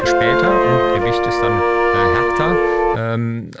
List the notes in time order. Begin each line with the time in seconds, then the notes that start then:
0.00 A3 F4 C5 F5
0.50 D#5
0.99 A#3 A#4 D5
2.49 A4